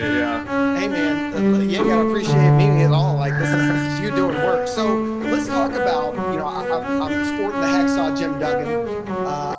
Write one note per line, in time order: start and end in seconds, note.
0.00 0.46 D4
0.46 0.90 C#4
0.90 1.34 D4
1.34 1.79 G3
1.82 2.26 A3
2.26 3.40 D3
3.40 4.09 D4
4.09 4.31 C#4
4.32 4.76 B3
4.76 5.21 A3
5.24 5.47 D4
5.47 5.70 C#4
5.70 6.15 B3
6.15 6.60 F#3
6.60 6.83 B3
6.83 7.06 C#4
7.07 7.50 D4
7.50 8.41 C#4
8.43 8.64 B3
8.64 8.85 A#3
8.85 9.07 G#3
9.07 9.52 F#3